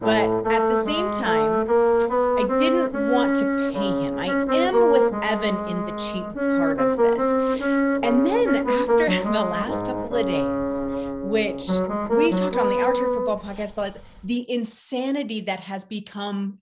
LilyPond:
\new Staff \with { instrumentName = "bassoon" } { \time 4/4 \tempo 4 = 144 a,4 a4 gis4 a4 | ais4 b4 c'4 cis'4~ | cis'4 cis4~ cis16 cis'8 c'8 ais8.~ | ais16 gis2. cis'8.~ |
cis'16 c'8 ais8 c'4 cis'4 cis8.~ | cis16 cis'8 b8 ais8 fis8 gis4 gis,8.~ | gis,16 cis2.~ cis8. | fis8 gis8 ais8 fis8 b2 | }